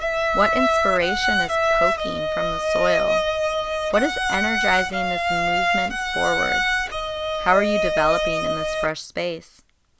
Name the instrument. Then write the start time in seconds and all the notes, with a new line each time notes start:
violin
0.00 E5
1.01 F#5
1.48 E5
1.97 D#5
3.93 F#5
4.92 F5
5.90 F#5
6.91 D#5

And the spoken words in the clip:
What inspiration is poking from the soil? What is energizing this movement forward? How are you developing in this fresh space?